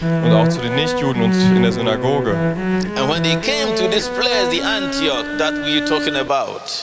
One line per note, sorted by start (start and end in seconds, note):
0.00 0.56 E3
0.56 1.13 B3
1.15 1.70 F#3
1.70 2.28 B2
2.28 2.56 E3
2.56 2.85 F#3
2.86 3.14 G#3
3.15 3.41 E3
3.41 3.98 A3
4.01 4.56 B3
4.56 5.12 C#4
5.12 6.26 D4